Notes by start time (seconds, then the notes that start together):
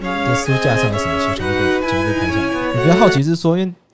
0.00 C#4 G#4 C#5 F5
0.45 C4 D#5 G#5
0.92 C#4 C#5 E5
1.37 D#4 F#4 B4 F#5
1.81 E4 G#5
2.04 D#4
2.27 C#4 C#5
2.52 B3
2.74 A3 F#4 F#5